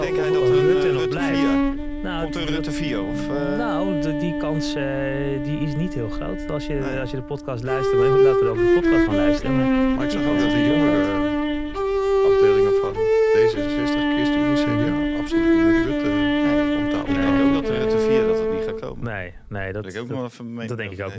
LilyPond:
\new Staff \with { instrumentName = "viola" } { \time 4/4 \tempo 4 = 102 fis'2 cis'4 d'4~ | d'1~ | d'1~ | d'4 g'4. f'8 e'8 d'8 |
c'4 d'2. | g'2 a'4 d'4~ | d'2 e'4 d'4~ | d'4 cis'4 a2 | }